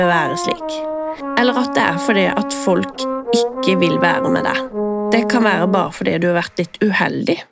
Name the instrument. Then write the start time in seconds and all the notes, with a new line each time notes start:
trombone
0.00 F4
0.58 D#4
1.17 C#4
2.94 C4
3.24 A#3
3.52 C4
4.70 G#3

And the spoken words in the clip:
vil være slik. Eller at det er fordi at folk ikke vil være med deg. Det kan være bare fordi du har vært litt uheldig